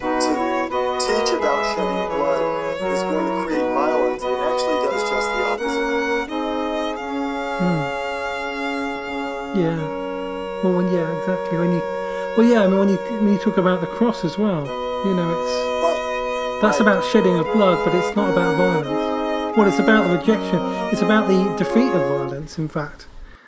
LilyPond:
<<
  \new Staff \with { instrumentName = "violin" } { \time 4/4 \tempo 4 = 86 b'8 cis''8 dis''4 e''8 dis''8 cis''4~ | cis''4 b'4 dis''4 f''4 | fis''4 dis''4 f''2~ | f''2 cis''2~ |
cis''1~ | cis''4 dis''2.~ | dis''4 f''4 fis''4 dis''4 | f''4 dis''2 cis''4 | }
  \new Staff \with { instrumentName = "saxophone" } { \time 4/4 fis'4 b'2. | ais'4 fis'4 b'2 | ais'4 gis'2.~ | gis'2 ais'2~ |
ais'1~ | ais'4 b'2.~ | b'2 ais'4 gis'4~ | gis'4 ais'4 gis'2 | }
  \new Staff \with { instrumentName = "saxophone" } { \time 4/4 dis'8 e'8 fis'4 gis'2 | fis'8 e'8 dis'4 fis'4 gis'4 | cis'4 dis'4 cis'2~ | cis'2. fis'4~ |
fis'1~ | fis'1~ | fis'4 gis'4 cis'4 dis'4 | cis'4. c'16 ais16 c'4 f'4 | }
  \new Staff \with { instrumentName = "bassoon" } { \time 4/4 b,4 b8 ais8 gis8 fis8 e4 | fis4 b,4 b4 gis4 | ais4 c'4 cis'2~ | cis'4 cis4 fis2~ |
fis1~ | fis4 b,2. | b8 ais8 gis4 ais4 c'4 | cis'4 fis4 gis4 cis4 | }
>>